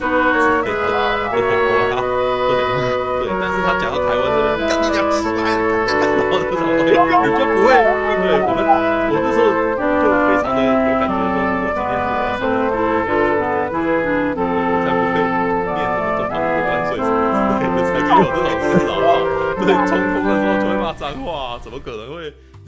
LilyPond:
<<
  \new Staff \with { instrumentName = "flute" } { \time 4/4 \tempo 4 = 92 b'8 cis''8 e''2 dis''4~ | dis''4 cis''4 d''4 e''8 d''8 | cis''4 b'2 cis''4 | dis''4 e''4 c''4 d''4 |
e''4 d''2 c''4 | b'2 a'2 | d''4 e''8 d''8 c''2~ | c''2. b'4 | }
  \new Staff \with { instrumentName = "oboe" } { \time 4/4 fis'4 b'4 cis''4 b'4~ | b'4 ais'4 b'2 | a'2 gis'4 a'4~ | a'4 b'4 a'4 g'8 f'8 |
e'4 a'4 b'4. a'8~ | a'4 gis'4 a'2~ | a'4 gis'4 e'4 a'4 | g'4 c''8 ais'8 a'4 g'4 | }
  \new Staff \with { instrumentName = "clarinet" } { \time 4/4 dis'4 gis'4 fis'2~ | fis'2. e'4~ | e'4 fis'4 e'2 | fis'4 e'2 d'4 |
c'2 b4 c'8 e'8 | f'8 b8 e'8 d'8 c'2 | b8 a8 b4 c'4. d'8 | e'8 f'8 g'4 d'2 | }
  \new Staff \with { instrumentName = "bassoon" } { \time 4/4 b8 ais8 gis4 ais4 b4~ | b4 fis4 b8 a8 gis4 | a4 d4 e4 a4 | gis8 fis8 gis4 a4 b4 |
c'4 fis4 gis4 a4 | d4 e4 f2~ | f4 e4 a8 g8 f4 | e8 d8 e4 fis4 g4 | }
>>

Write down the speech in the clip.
之类的，对欧拉，对对。但是他讲到台湾这边，干你俩鸡巴的，干干干， 然后就说哎，你就不会对我们，我那时候就非常的有感觉，说如果今天是我要上战场，我应该也是会这样子的，对我才不会念什么中华民国万岁什么之类的，才没有这种事，好不好？对，冲锋的时候就会骂脏话，怎么可能会？